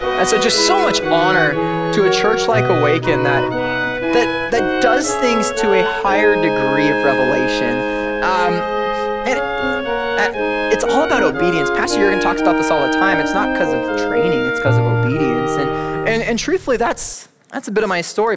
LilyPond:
<<
  \new Staff \with { instrumentName = "oboe" } { \time 4/4 \tempo 4 = 119 dis''4 e''4 fis''4 cis''4~ | cis''4 dis''4 b'4 fis''4 | gis''4 fis''4 e''4 fis''4 | gis''1~ |
gis''8 dis''2 f''4 fis''8~ | fis''8 gis''4 fis''4 f''4 gis''8~ | gis''8 g''2. f''8~ | f''2 dis''2 | }
  \new Staff \with { instrumentName = "clarinet" } { \time 4/4 b'1 | ais'4 b'4 fis'4 b'4~ | b'4 c''4 cis''2 | c''1~ |
c''2~ c''8 cis''4.~ | cis''8 c''4 ais'4 gis'4 ais'8~ | ais'2~ ais'8 c''4. | ais'1 | }
  \new Staff \with { instrumentName = "saxophone" } { \time 4/4 fis'4 e'4 fis'4 gis'4 | fis'2 dis'2 | e'4 fis'4 gis'4 a'4 | dis'1~ |
dis'8 gis'2. ais'8~ | ais'8 dis'4 cis'8 dis'8 f'4.~ | f'8 dis'2.~ dis'8~ | dis'4 d'4 g'2 | }
  \new Staff \with { instrumentName = "tuba" } { \time 4/4 b4 gis4 dis4 e4 | fis4 b,2 b4 | e'4 dis'4 cis'8 b8 a4 | gis1~ |
gis2~ gis8 cis'8 c'8 ais8~ | ais8 gis4 ais8 c'8 cis'4 d'8~ | d'8 dis'4. d'8 c'8 ais8 gis8 | ais4 ais,4 dis2 | }
>>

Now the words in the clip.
And so just so much honor to a church like Awaken that, that, that does things to a higher degree of revelation. Um, and uh, it's all about obedience. Pastor Jurgen talks about this all the time. It's not because of training, it's because of obedience. And, and, and truthfully, that's, that's a bit of my story.